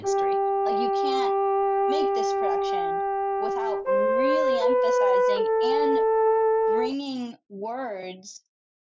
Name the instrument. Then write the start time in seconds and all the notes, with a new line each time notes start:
horn
0.02 G4
3.85 C5
4.60 B4
5.36 A4